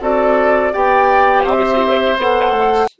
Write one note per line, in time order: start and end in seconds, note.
0.00 0.72 C4
0.00 0.72 F#4
0.00 0.72 A4
0.00 0.73 D5
0.72 1.44 B3
0.72 2.16 G4
0.72 1.43 D5
0.72 1.45 G5
1.43 2.16 C4
1.43 2.87 C5
1.43 2.18 E5
2.16 2.50 B3
2.16 2.87 A4
2.16 2.87 F#5
2.50 2.87 A3